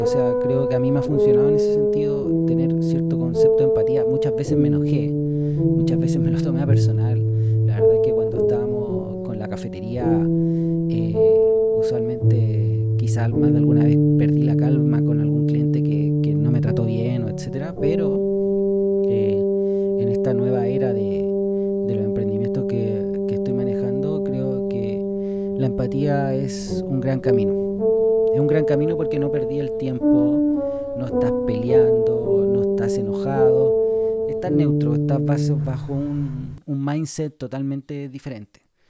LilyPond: \new Staff \with { instrumentName = "tuba" } { \time 4/4 \tempo 4 = 54 b4 gis4 e4 a4 | d4 e4 a,4 a8 gis8 | fis4 e4 a4 a,4 | d2. fis4 |
g1~ | g1 | fis8 g8 a2 d'8 cis'8 | b8 a8 g4 a4 d4 | }